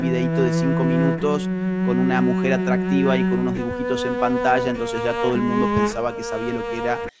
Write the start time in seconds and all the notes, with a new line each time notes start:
0.00 E3
1.20 F#3
3.57 B3
4.75 A#3
5.33 G#3
5.91 A#3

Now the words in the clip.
videíto de cinco minutos con una mujer atractiva y con unos dibujitos en pantalla, entonces ya todo el mundo pensaba que sabía lo que era